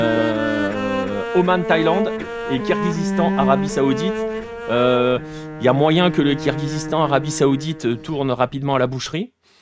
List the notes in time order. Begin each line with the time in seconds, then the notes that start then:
0.00 D#4
0.35 D4
0.73 C4
1.07 A#3
1.45 A3
2.22 A#3
2.58 G#3
2.95 G3
3.69 A3
4.42 A#3
5.16 D#3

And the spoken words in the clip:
Oman, Thaïlande et Kirghizistan, Arabie Saoudite. Il euh, y a moyen que le Kirghizistan, Arabie Saoudite euh, tourne rapidement à la boucherie.